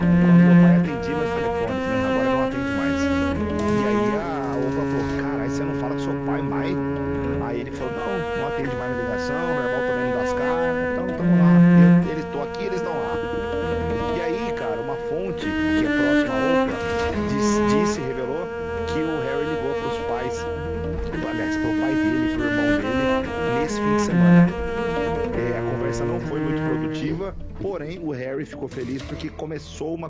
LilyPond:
\new Staff \with { instrumentName = "cello" } { \time 4/4 \tempo 4 = 71 f4 ais4 c'4 cis'4 | gis4 cis2.~ | cis4~ cis16 ais4 b4.~ b16~ | b4~ b16 f4 ais4.~ ais16~ |
ais2~ ais16 dis'8 d'8 c'8 ais16~ | ais16 gis4 ais2~ ais8.~ | ais4 dis'4. d'8 c'8 ais8 | gis8 f8 ais4 ais,4 dis4 | }